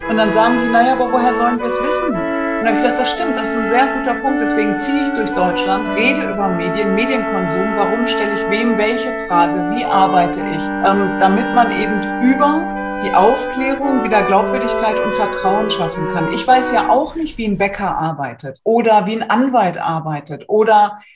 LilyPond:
<<
  \new Staff \with { instrumentName = "flute" } { \time 4/4 \tempo 4 = 113 b'2 cis''4 d''4 | e''4 fis''4 e''2 | fis''2. e''4~ | e''1~ |
e''4. fis''2 g''8~ | g''1~ | g''2 fis''4 e''4 | d''8 cis''2~ cis''8 b'4 | }
  \new Staff \with { instrumentName = "oboe" } { \time 4/4 gis'2 a'4 b'4 | a'1~ | a'2 b'2 | a'1~ |
a'2~ a'8 c''4 ais'8~ | ais'1 | b'2 a'8 d''8 b'4~ | b'2 ais'4 fis'4 | }
  \new Staff \with { instrumentName = "clarinet" } { \time 4/4 e'2. fis'4 | e'4 d'4 cis'2 | d'1 | cis'1~ |
cis'4. d'2~ d'8~ | d'1~ | d'4. e'8 fis'4 g'4 | fis'4 g'4 fis'8 e'8 dis'4 | }
  \new Staff \with { instrumentName = "bassoon" } { \time 4/4 e2 a4 b4 | cis'4 d'4 a2 | d'4 cis'4 b4 g4 | a1~ |
a4. d'4 d4 g8~ | g1~ | g4 b8 cis'8 d'8 b8 g8 a8 | b4 e4 fis4 b,4 | }
>>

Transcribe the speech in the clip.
Und dann sagen die, naja, aber woher sollen wir es wissen? Und da habe ich gesagt, das stimmt, das ist ein sehr guter Punkt. Deswegen ziehe ich durch Deutschland, rede über Medien, Medienkonsum. Warum stelle ich wem welche Frage? Wie arbeite ich? Ähm, damit man eben über die Aufklärung wieder Glaubwürdigkeit und Vertrauen schaffen kann. Ich weiß ja auch nicht, wie ein Bäcker arbeitet oder wie ein Anwalt arbeitet oder